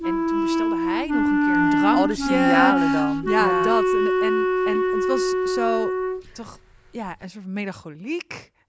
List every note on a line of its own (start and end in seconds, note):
0.00 1.06 E4
1.06 2.14 D4
2.16 3.23 C#4
3.23 6.20 F#4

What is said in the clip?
En toen bestelde hij nog een keer een ja, drankje. Al die signalen dan. Ja, dat. En, en, en het was zo toch, ja, een soort melancholiek